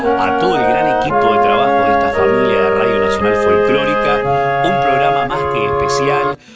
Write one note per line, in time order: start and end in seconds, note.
0.00 1.05 A#3
0.00 0.53 C#4
0.00 0.54 A#4
0.00 1.08 F#5
0.53 1.06 D#4
0.53 1.10 C5
1.08 2.14 G#3
1.08 1.61 F4
1.08 3.20 C#5
1.08 2.13 F5
1.62 2.13 C#4
2.13 3.18 G3
2.13 3.18 A#4
2.13 4.23 D#5
3.18 4.23 G#3
3.18 5.29 G#4
3.18 4.23 C5
4.23 6.34 C#3
4.23 5.29 C#5
4.23 5.29 F5
5.29 6.34 F4
5.29 6.35 G#4
5.29 6.34 C#5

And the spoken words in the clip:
a todo el gran equipo de trabajo de esta familia de Radio Nacional Folclórica. Un programa más que especial